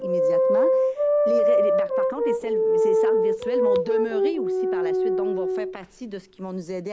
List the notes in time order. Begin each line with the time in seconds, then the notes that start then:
0.00 C5
0.95 D5
1.89 C5
2.16 A#4
2.42 A4
3.39 B4
3.85 A4
4.09 G4
4.32 F#4